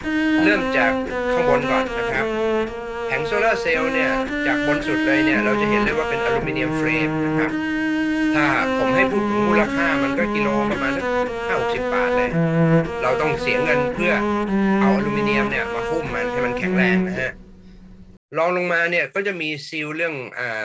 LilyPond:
\new Staff \with { instrumentName = "cello" } { \time 4/4 \tempo 4 = 112 dis'4 c'4 b4 c'8 ais8 | a4 ais2 c'4 | d'4 dis'4 gis4 ais4 | dis2 dis'2 |
c'4 gis4 cis'4 gis4 | cis'8 b8 ais4 b4 e4 | ais4 b4 gis4 g4 | gis4 ais4 b4 fis4 | }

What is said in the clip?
ครับ เริ่มจากข้างบนก่อนนะครับแผงโซลาร์เซลล์เนี่ย จากบนสุดเลยเนี่ย เราจะเห็นเลยว่าเป็น aluminium frame นะครับ ถ้าผมให้พูดถึงมูลค่ามันก็กิโลประมาณสักห้าหกสิบาทเลยเราต้องเสียเงินเพื่อเอาอลูมิเนียมเนี่ยมาหุ้มมันให้มันแข็งแรงนะฮะรองลงมาเนี่ยก็จะมีซีลเรื่องของ